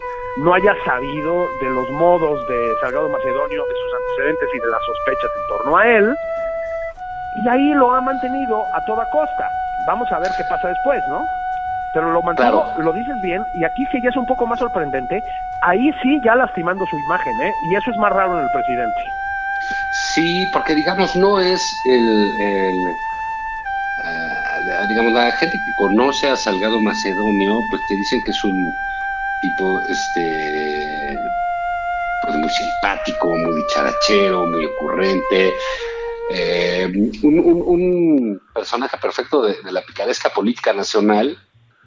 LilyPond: \new Staff \with { instrumentName = "flute" } { \time 4/4 \tempo 4 = 52 b'4 c''4 d''8 c''8 b'4 | d''4 e''4 fis''2~ | fis''1~ | fis''2~ fis''8 a''4 f''8~ |
f''8 g''2 a''4.~ | a''8 g''2 a''4.~ | a''8 g''2~ g''8 f''4~ | f''8 dis''8 d''4 c''4 ais'4 | }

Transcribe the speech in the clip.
no haya sabido de los modos de Salgado Macedonio, de sus antecedentes y de las sospechas en torno a él, y ahí lo ha mantenido a toda costa. Vamos a ver qué pasa después, ¿no? Pero lo mantuvo, Claro. lo dices bien, y aquí que ya es un poco más sorprendente, ahí sí ya lastimando su imagen, ¿eh? Y eso es más raro en el presidente. Sí, porque digamos, no es el, el, ah, digamos, la gente que conoce a Salgado Macedonio, pues te dicen que es un tipo, este, pues muy simpático, muy dicharachero, muy ocurrente, eh, un, un- un personaje perfecto de, de la picaresca política nacional,